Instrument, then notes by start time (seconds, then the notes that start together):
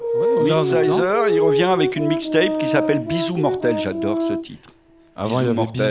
horn
0.00 A#4
0.52 F#4
1.10 G#4
1.66 F#4
1.95 E4
2.22 D#4
3.05 E4
3.34 F#4
3.60 D#4
3.89 E4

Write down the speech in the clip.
Ouais, il revient avec une mixtape qui s'appelle Bisous mortel. J'adore ce titre. Avant, il y avait mortels.